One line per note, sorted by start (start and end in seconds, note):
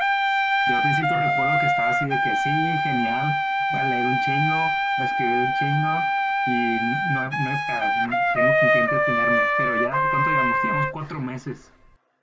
0.00 1.02 G5
1.02 2.06 F5
2.09 7.30 G5
7.30 7.80 G#5
7.80 8.06 G5
8.10 8.35 F5
8.35 8.86 D#5
8.86 9.91 D5
9.92 10.96 C5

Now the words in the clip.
Yo al principio recuerdo que estaba así de que sí, genial, voy a leer un chingo, voy a escribir un chingo y no, no tengo con qué entretenerme. Pero ya, ¿cuánto llevamos? Llevamos cuatro meses